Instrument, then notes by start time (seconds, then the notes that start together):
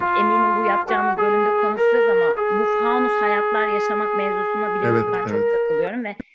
trombone
0.00 F4
0.88 F#4
1.17 G#4
1.76 A#4
2.36 G#4
5.29 A#4